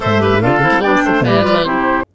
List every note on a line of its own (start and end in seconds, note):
0.00 0.40 A3
0.00 0.19 A4
0.00 0.21 C5
0.00 0.41 E5
0.19 0.39 G4
0.19 0.42 B4
0.41 0.61 D4
0.41 0.61 F4
0.41 0.83 A4
0.41 0.80 F5
0.61 0.82 C4
0.61 0.81 E4
0.80 1.03 B3
0.80 1.24 D4
0.80 1.03 D5
0.80 1.21 G5
1.03 1.24 A3
1.03 1.24 C5
1.24 1.62 G3
1.24 1.41 G4
1.24 1.65 B4
1.24 1.64 D5
1.41 1.62 F4
1.62 2.04 C3
1.62 2.04 E4
1.62 2.04 G4
1.62 2.04 C5